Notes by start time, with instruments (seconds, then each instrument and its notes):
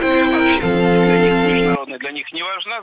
0.00 double bass C4, viola E4, violin C5 G5
0.32 violin A#4
0.59 double bass F3, viola C4, violin A4 F5